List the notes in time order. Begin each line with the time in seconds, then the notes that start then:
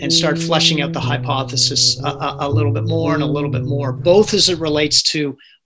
0.00 E3
1.01 B2
1.99 C#3
2.50 A2
2.99 D3
3.50 B2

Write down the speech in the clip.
and start fleshing out the hypothesis a, a, a little bit more and a little bit more, both as it relates to